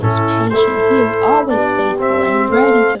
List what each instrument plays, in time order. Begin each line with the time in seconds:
0.00 tuba A2, trombone C#4, horn E4, trumpet A4
0.49 tuba A3, trombone E4, horn A4, trumpet C5
1.48 tuba B3, trombone D4, horn G4, trumpet D5
1.98 trombone C4, tuba C4, trumpet E5
2.48 tuba A3, horn A4, trumpet F5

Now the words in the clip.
is patient. He is always faithful and ready to